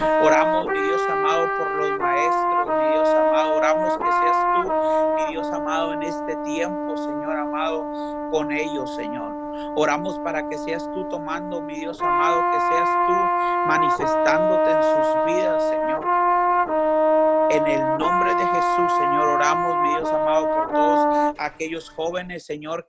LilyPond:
\new Staff \with { instrumentName = "trombone" } { \time 4/4 \tempo 4 = 90 dis'4 g'2 f'4 | dis'2 f'4 dis'4 | d'1~ | d'1~ |
d'2 f'2~ | f'4 dis'2. | f'4 dis'2 f'4~ | f'2 dis'4 d'4 | }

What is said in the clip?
Oramos, mi Dios amado, por los maestros, mi Dios amado. Oramos que seas tú, mi Dios amado, en este tiempo, Señor amado, con ellos, Señor. Oramos para que seas tú tomando, mi Dios amado, que seas tú manifestándote en sus vidas, Señor. En el nombre de Jesús, Señor, oramos, mi Dios amado, por todos aquellos jóvenes, Señor,